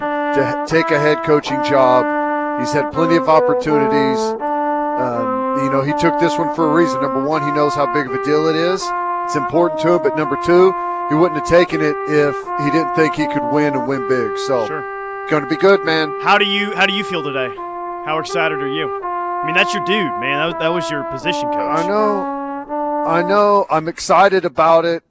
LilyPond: \new Staff \with { instrumentName = "trombone" } { \time 4/4 \tempo 4 = 82 d'4 e'4 d'2 | c'8 b8 a4 d'4 c'4 | d'4 c'4 f'4 g'4 | f'4 dis'4 f'2 |
g'4 f'4 d'4 g'4~ | g'1 | f'4 g'4 f'2 | e'4 d'4 cis'4 d'4 | }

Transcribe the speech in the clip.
to take a head coaching job He's had plenty of opportunities. Um, you know, he took this one for a reason. Number one, he knows how big of a deal it is. It's important to him. But number two, he wouldn't have taken it if he didn't think he could win and win big. So, sure. going to be good, man. How do you How do you feel today? How excited are you? I mean, that's your dude, man. That, that was your position coach. I know. I know. I'm excited about it.